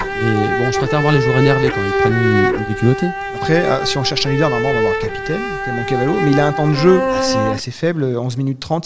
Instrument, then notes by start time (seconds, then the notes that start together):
cello
0.00 G4
0.84 A4
1.71 G4
2.10 F#4
2.55 G4
4.24 A4
5.08 G4
6.74 C4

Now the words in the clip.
Mais bon, je préfère voir les joueurs énervés quand ils prennent une, une déculottée. Après, euh, si on cherche un leader, normalement, on va voir le capitaine, Clément Cavallo, mais il a un temps de jeu assez, assez faible, 11 minutes 30.